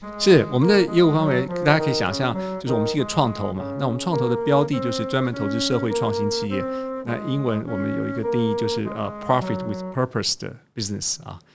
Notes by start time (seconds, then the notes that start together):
0.02 G#3
0.60 A#3
0.86 G#3
1.18 F#3
1.47 F3
1.76 D#3
2.06 C#3
2.33 F#3
2.66 D#3
2.97 G#3
3.54 C#3
4.10 A#3
4.71 C4
5.30 C#4
5.88 A#3
6.49 C4
7.05 G#3
7.65 C#4
8.22 A#3
8.84 G#3
9.40 F#3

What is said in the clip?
是我们的业务范围，大家可以想象，就是我们是一个创投嘛。那我们创投的标的就是专门投资社会创新企业。那英文我们有一个定义，就是呃，profit with purpose 的 business 啊，